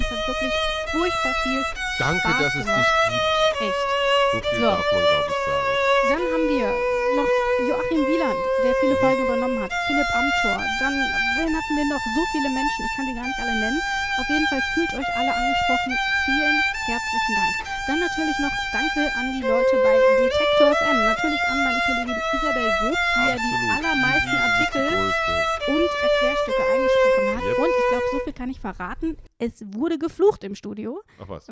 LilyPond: \new Staff \with { instrumentName = "violin" } { \time 4/4 \tempo 4 = 68 dis''4 e''4 fis''4 e''8 dis''8 | cis''4 d''4 cis''4 b'4~ | b'4 c''2 f''4 | g''4 a''2 g''4~ |
g''4 f''4 g''4 a''4 | g''2 c''4 d''8 e''8 | f''4 e''4 f''8 a''8 g''8 f''8 | e''4 d''4 c''4 b'4 | }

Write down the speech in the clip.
Es hat wirklich furchtbar viel Danke, Spaß dass es dich gibt. Echt. So viel So. darf man, glaube ich, sagen. Dann haben wir noch Joachim Wieland, der viele Mhm. Folgen übernommen hat. Philipp Amthor. Dann, wen hatten wir noch? So viele Menschen. Ich kann sie gar nicht alle nennen. Auf jeden Fall fühlt euch alle angesprochen. Vielen herzlichen Dank. Dann natürlich noch Danke an die Leute bei Detektor FM. Natürlich an meine Kollegin Isabel Wob, die ja die Absolut. allermeisten Easy, die Artikel Größte. und Erklärstücke eingesprochen hat. Yep. Und ich glaube, so viel kann ich verraten. Es wurde geflucht im Studio, Ach was.